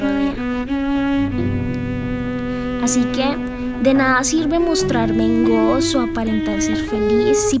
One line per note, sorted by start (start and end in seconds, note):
0.00 0.33 C#4
0.36 0.67 B3
0.67 1.30 C#4
1.30 4.57 B3
4.58 4.90 F#4
4.90 6.20 E4
6.26 6.87 D#4
6.87 7.52 G#4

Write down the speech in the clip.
rodea. Así que de nada sirve mostrarme en gozo, aparentar ser feliz, si